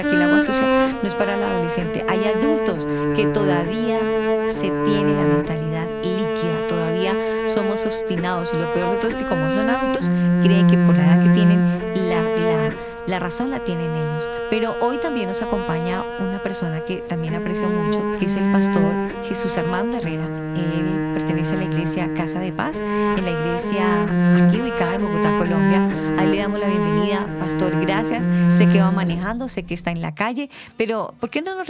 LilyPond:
\new Staff \with { instrumentName = "cello" } { \time 4/4 \tempo 4 = 66 d'8 c'8 ais4 a4 d4 | a4 d4 a2~ | a4 ais4 c'4 f4~ | f4 a4 ais2~ |
ais2. gis4 | g4 ais4 dis2~ | dis4 gis8 ais8 gis8 f8 ais8 gis8 | g8 dis8 gis4 dis4 f4 | }